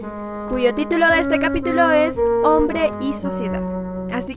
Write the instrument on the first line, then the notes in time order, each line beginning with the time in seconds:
bassoon
0.00 G#3
1.07 C#4
1.61 C4
2.15 A#3
2.68 G#3
3.21 F#3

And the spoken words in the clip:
cuyo título de este capítulo es Hombre y Sociedad. Así